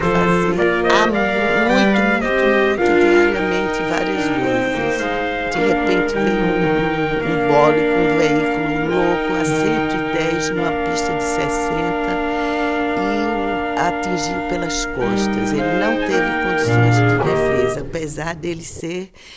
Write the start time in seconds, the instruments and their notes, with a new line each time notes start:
0.00 double bass F3, viola F4, clarinet A4, trumpet C5
0.56 double bass A#3, clarinet A#4, trumpet D5
0.83 clarinet C5, trumpet D#5
1.11 viola A#4, clarinet D5, trumpet F5
1.38 double bass G#3
1.63 double bass G3, viola B4, trumpet G5
1.93 trumpet F5
2.21 double bass C4, viola G4, clarinet C5, trumpet D#5
2.77 double bass D4, viola F4, clarinet A#4, trumpet F5
3.33 viola D#4, double bass D#4, trumpet G5
4.15 double bass D4
4.42 double bass C4, clarinet C5
4.74 double bass A#3
4.99 double bass G#3, trumpet F5
5.55 double bass A#3, viola D4, clarinet A#4
5.84 double bass G#3
6.12 double bass G3, viola D#4, trumpet G5
6.40 double bass F3
6.64 double bass D#3
7.20 double bass A#3, viola D4, trumpet F5
8.89 viola D#4, double bass D#4, trumpet G5
9.46 double bass D#3
10.54 double bass A#3, viola D4, trumpet F5
14.99 double bass G3, viola D#4, trumpet G5
15.55 double bass G#3, clarinet C5, trumpet F5
15.84 trumpet G5
16.00 trumpet G#5
16.09 double bass A#3, clarinet A#4, trumpet G5
16.64 double bass A#2, viola D4, trumpet F5
16.92 clarinet G#4
17.21 double bass D#3, viola A#3, clarinet G4, trumpet D#5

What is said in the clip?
fazia há muito, muito, muito, diariamente, várias vezes. De repente veio um, um, um bole com um veículo louco a 110 numa pista de 60 e o atingiu pelas costas. Ele não teve condições de defesa, apesar dele ser